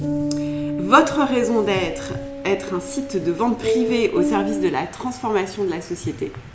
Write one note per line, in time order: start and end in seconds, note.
0.00 1.00 D4
1.00 3.59 C#4
3.62 4.13 A3
4.15 4.67 D4